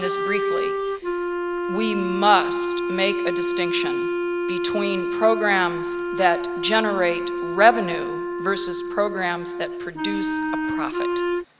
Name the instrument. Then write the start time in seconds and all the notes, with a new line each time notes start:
clarinet
0.00 G4
1.02 F4
9.94 D#4
10.90 F4